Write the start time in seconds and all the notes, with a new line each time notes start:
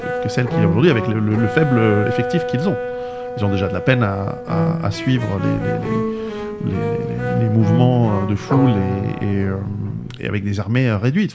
0.00 B3
0.49 E3
0.88 F#3
1.36 B3
4.48 E3
4.93 E4
5.17 D#4
5.38 C#4
5.59 B3
5.83 A3
6.28 G#3
6.73 A#3
7.17 B3
7.60 E3
8.06 F#3
8.54 B2